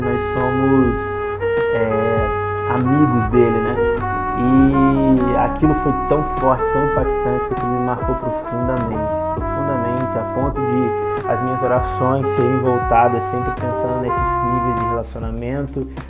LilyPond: \new Staff \with { instrumentName = "trombone" } { \time 4/4 \tempo 4 = 128 gis'2. ais'4 | gis'2 fis'4 gis'4 | ais'8 fis'4. f'8 dis'8 cis'4 | fis'2 a'4 gis'4 |
fis'4 e'8 dis'8 e'4 dis'4 | e'2~ e'8 gis'4. | fis'2 gis'4 fis'4~ | fis'4 dis'4 f'2 | }